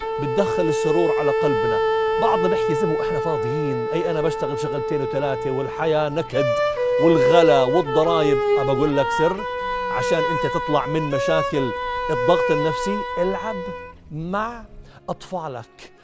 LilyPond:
\new Staff \with { instrumentName = "violin" } { \time 4/4 \tempo 4 = 138 a'1~ | a'1~ | a'1~ | a'2~ a'8 d''4 b'8~ |
b'2 a'8 gis'4.~ | gis'8 ais'4 b'2~ b'8~ | b'4. cis''4 b'4.~ | b'1 | }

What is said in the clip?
بتدخل السرور على قلبنا. بعضنا بيحكي زلمة إحنا فاضيين؟ أي أنا بشتغل شغلتين وثلاثة والحياة نكد والغلا والضرايب. أبى أقول لك سر عشان أنت تطلع من مشاكل الضغط النفسي العب مع أطفالك.